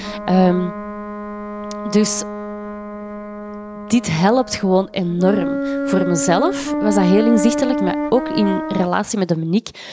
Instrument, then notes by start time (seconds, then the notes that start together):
bassoon
0.00 G#3
5.17 C#4
6.64 D4
8.13 D#4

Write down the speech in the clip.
Um, dus dit helpt gewoon enorm. Voor mezelf was dat heel inzichtelijk, maar ook in relatie met Dominique